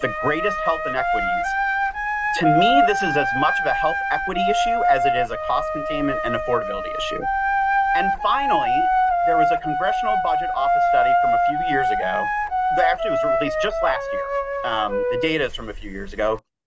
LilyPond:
\new Staff \with { instrumentName = "flute" } { \time 4/4 \tempo 4 = 125 dis''2 f''4 g''4 | gis''4 f''4 g''2~ | g''4 f''2 dis''4~ | dis''2. g''4~ |
g''4 gis''4 fis''4 f''4 | fis''2 f''2 | fis''4 gis''4 fis''4 e''4 | dis''8 e''8 cis''2 b'4 | }